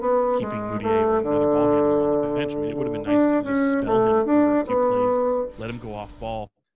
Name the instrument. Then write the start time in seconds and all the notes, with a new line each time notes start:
bassoon
0.00 B3
0.40 G#3
0.82 A3
1.22 D3
3.05 D4
3.43 C#4
3.86 A3
4.24 D4
4.66 B3